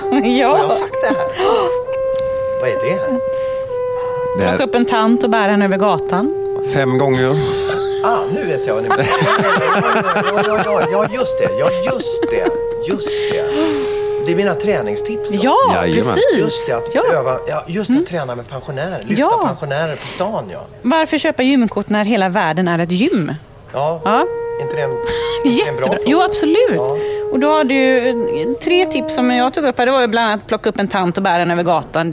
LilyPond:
\new Staff \with { instrumentName = "horn" } { \time 4/4 \tempo 4 = 65 g'4 c''8 b'8 c''2 | b'4 g'2.~ | g'2. gis'8 ais'8 | c''4 ais'4 gis'2~ |
gis'4 ais'2 gis'4~ | gis'1~ | gis'2 ais'2 | gis'2 ais'4 dis'4 | }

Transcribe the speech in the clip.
Har Ja. jag sagt det här? Vad är det? Plocka upp en tant och bära henne över gatan. fem gånger. Ah, nu vet jag vad ni menar. Ja, ja, ja, ja, just det. Ja, just det. Just det. Det är mina träningstips. Ja, Jajamän. precis. Just det, att Ja. Mm. öva, ja, just det, att träna med pensionärer. Lyfta Ja. pensionärer på stan, ja. Varför köpa gymkort när hela världen är ett gym? Ja, Ja. inte det en, bra Jättebra. Jo, absolut. Ja. Och då har du tre tips som jag tog upp här. Det var ju bland annat plocka upp en tant och bära den över gatan.